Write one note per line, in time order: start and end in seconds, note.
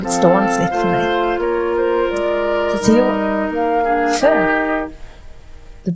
0.00 0.70 F3
0.00 0.70 C4
0.00 0.70 A4
0.00 1.40 F5
0.70 1.37 A3
0.70 2.78 F4
0.70 1.40 C5
1.37 2.07 A#3
1.37 3.84 A#4
1.37 1.74 C#5
1.76 2.10 C5
2.10 2.81 G#3
2.10 2.80 D5
2.78 3.49 G3
2.78 3.83 D#4
2.78 3.51 D#5
3.49 4.19 A#3
3.49 4.18 F5
3.84 4.19 D4
3.84 4.18 G#4
4.18 4.89 D#3
4.18 4.89 D#4
4.18 4.90 G4
4.18 4.88 D#5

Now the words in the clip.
blitt stående litt for meg. Så sier hun Før det